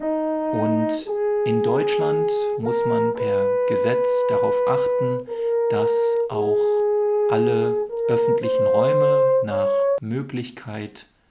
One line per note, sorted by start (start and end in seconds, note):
0.00 1.02 D#4
1.05 2.62 G#4
2.62 3.15 A#4
3.16 5.26 B4
5.27 6.31 A#4
6.31 7.89 G#4
7.89 8.42 A#4
8.42 9.47 C5
9.47 9.98 C#5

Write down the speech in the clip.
Und in Deutschland muss man per Gesetz darauf achten, dass auch alle öffentlichen Räume nach Möglichkeit